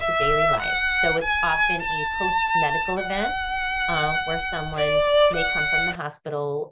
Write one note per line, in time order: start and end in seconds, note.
0.00 0.59 E5
0.59 1.18 F#5
1.20 1.79 G#5
1.79 2.96 A5
2.96 4.74 F#5
4.77 5.33 D5
5.33 5.92 F#5